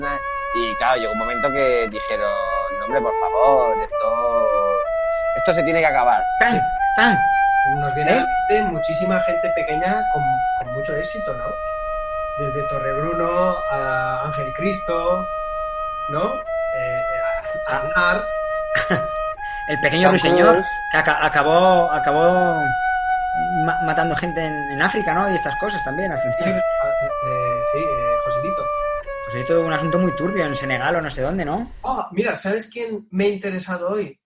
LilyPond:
\new Staff \with { instrumentName = "flute" } { \time 4/4 \tempo 4 = 62 cis''4 e''4 cis''4 a'4 | d''4 e''4 fis''4 g''4 | fis''4 e''4 fis''4 dis''4~ | dis''1~ |
dis''4 e''4 dis''2 | gis''2 fis''2~ | fis''4 gis''2 e''4 | d''2 cis''2 | }